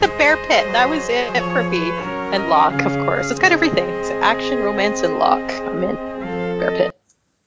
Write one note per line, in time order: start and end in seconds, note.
0.00 0.65 G#3
0.00 2.04 G#4
0.00 1.36 C5
0.00 1.35 D#5
0.65 1.31 F#3
1.31 1.99 F3
1.31 2.35 C#5
1.31 1.69 C#5
1.69 2.02 B4
2.02 2.71 F#3
2.02 3.35 C#4
2.02 2.69 A#4
2.35 2.69 D#5
2.70 3.38 C#3
2.70 6.24 G#4
2.70 3.37 F5
3.35 6.22 G#3
3.35 6.89 C4
3.35 6.20 D#5
6.20 6.90 F3
6.20 6.90 A4
6.20 6.53 F5
6.58 6.90 D#5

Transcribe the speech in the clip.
the bear pit. That was it for me. And Locke, of course. It's got everything. It's action, romance, and Locke. I'm in. Bear pit.